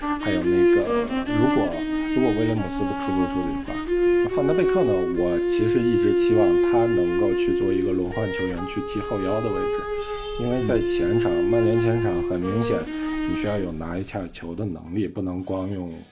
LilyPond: \new Staff \with { instrumentName = "viola" } { \time 4/4 \tempo 4 = 140 d'8 dis'8 f'4 ais8 c'8 d'4 | dis'2 cis'2~ | cis'8 dis'8 f'4 fis'2 | f'1~ |
f'2. ais'4 | gis'1~ | gis'8 fis'8 f'2.~ | f'4 ais4 dis'2 | }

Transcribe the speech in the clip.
还有那个如果如果威廉姆斯不出租出去的话，那范德贝克呢？我其实一直期望他能够去做一个轮换球员，去踢后腰的位置，因为在前场，曼联前场很明显，你需要有拿一下球的能力，不能光用